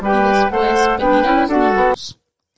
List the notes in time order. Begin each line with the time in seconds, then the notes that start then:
0.00 G3 G4 B4 G5
0.49 A3 A4 C5 F#5
0.98 B3 D4 B4 G5
1.23 C#4 E4
1.47 D4 F#4 A4 F#5
1.76 B3